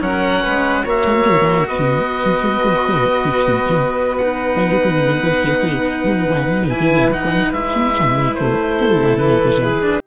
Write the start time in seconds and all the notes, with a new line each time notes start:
0.00 F#3 C#4 A#4 F#5
0.43 G#3 B4
0.83 A#3 F#4 C#5 E5
1.67 B3 B4 D#5
4.17 D#4 F#5
6.69 E3 E4 G#5
7.12 D#4 F#5
7.52 G#3 E4 E5
8.35 A3 C5
8.80 A4
9.17 E3 B4
9.62 G#4
9.81 D4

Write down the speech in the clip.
长久的爱情，新鲜过后会疲倦，但如果你能够学会用完美的眼光欣赏那个不完美的人。